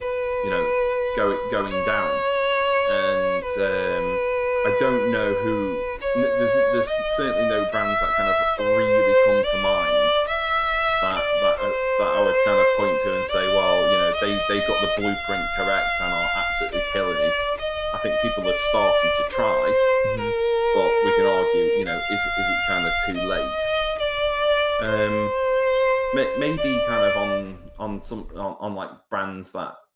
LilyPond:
\new Staff \with { instrumentName = "violin" } { \time 4/4 \tempo 4 = 70 b'2 cis''2 | b'2. cis''4 | dis''4 e''4 c''4 d''4 | e''4 d''8 c''2 d''8~ |
d''8 dis''4 f''2 d''8~ | d''8 dis''4 d''4 c''4 ais'8~ | ais'4. f''4. dis''4 | d''4 c''2 d''4 | }